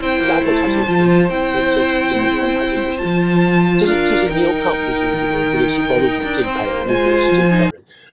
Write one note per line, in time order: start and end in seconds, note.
0.00 0.19 C4
0.00 0.86 E4
0.00 3.87 C5
0.00 0.45 G5
0.19 0.41 A#3
0.42 0.64 A3
0.42 1.29 A5
0.66 0.87 G3
0.86 1.29 F3
0.86 1.29 F4
1.29 3.01 C4
1.29 2.98 E4
1.29 2.97 G5
2.97 4.26 F4
2.97 3.83 A5
3.04 3.85 F3
3.85 4.28 D4
3.85 6.42 A#4
3.85 4.28 F5
4.28 6.85 D#4
4.28 5.13 D#4
4.28 6.86 G5
5.13 5.99 D#3
6.00 6.22 D#4
6.23 6.44 D4
6.42 6.64 C4
6.42 7.71 C5
6.64 6.85 A#3
6.86 7.29 G#3
6.86 7.50 F4
6.86 7.71 G#5
7.30 7.71 F3
7.50 7.71 D#4